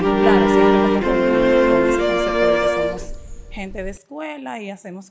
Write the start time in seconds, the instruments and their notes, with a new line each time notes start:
0.00 cello G3, viola D4, violin G4 A#4
0.99 cello A3, viola C4, violin F4 C5
1.98 cello A#3, viola A#3, violin D5